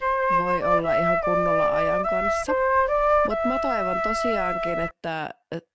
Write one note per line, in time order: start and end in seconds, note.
0.00 0.60 C5
0.60 0.81 D5
0.83 1.21 E5
1.21 2.03 D5
2.03 2.45 E5
2.47 2.87 C5
2.87 3.28 D5
3.29 4.91 E5